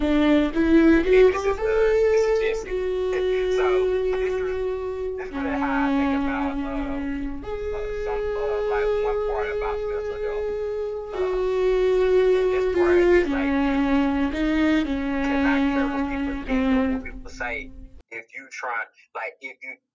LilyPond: \new Staff \with { instrumentName = "viola" } { \time 4/4 \tempo 4 = 113 d'4 e'4 fis'8 g'8 a'4~ | a'4 fis'2.~ | fis'2 cis'2~ | cis'2 gis'2~ |
gis'1~ | gis'4 fis'2. | f'4 cis'2 dis'4 | cis'2. c'4 | }